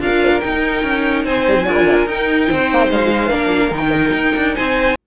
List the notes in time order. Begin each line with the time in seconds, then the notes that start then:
0.00 D4 F4 A#4 F5
0.40 D#4 G5
0.83 C#4
1.24 C4 C5 G#5
1.66 D4 F4 A#4
2.06 D#4 G5
2.49 C4 C5
2.89 G#3 F5
3.29 A#3 D4 A#4
3.71 D#3 D#4 G5
4.13 D#4
4.36 D4
4.55 C4 C5 G#5